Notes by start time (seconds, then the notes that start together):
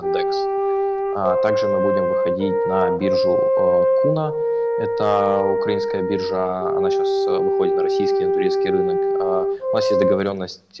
0.01 G4
1.22 C5
2.39 A#4
2.99 C5
4.23 A#4
6.59 G4
9.60 C5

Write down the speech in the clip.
DEX. Также мы будем выходить на биржу Kuna, это украинская биржа, она сейчас э, выходит на российский и на турецкий рынок. А, у нас есть договоренность